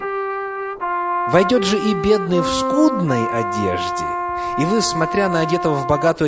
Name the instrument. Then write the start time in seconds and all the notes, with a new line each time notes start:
trombone
0.00 G4
0.80 F4
1.53 G4
2.30 C4
3.06 F4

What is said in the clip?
войдет же и бедный в скудной одежде, и вы, смотря на одетого в богатую